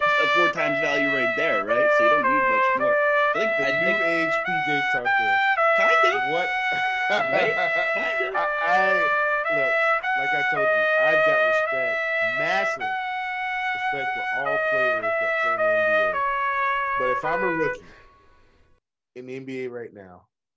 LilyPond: \new Staff \with { instrumentName = "trumpet" } { \time 4/4 \tempo 4 = 108 d''4 e''2 d''4 | c''4 d''4 e''2 | fis''4 g''4 e''4 fis''4~ | fis''4 e''2 d''4~ |
d''4 e''4 fis''4 dis''4~ | dis''4 e''2 fis''4~ | fis''2 dis''4 e''4 | dis''4 cis''2 b'4 | }